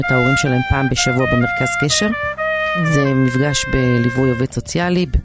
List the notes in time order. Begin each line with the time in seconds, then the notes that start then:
0.02 F5
0.45 G5
0.96 F5
1.19 D#5
1.40 F5
1.89 D#5
2.11 D5
2.37 D#5
2.84 D5
3.04 C5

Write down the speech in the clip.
את ההורים שלהם פעם בשבוע במרכז קשר. זה מפגש בליווי עובד סוציאלי,